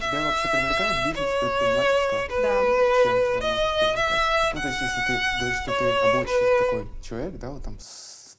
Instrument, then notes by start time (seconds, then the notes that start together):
violin
0.00 E5
1.15 C#5
2.29 B4
3.40 D#5
3.96 E5
4.55 F#5
5.67 C#5
6.26 B4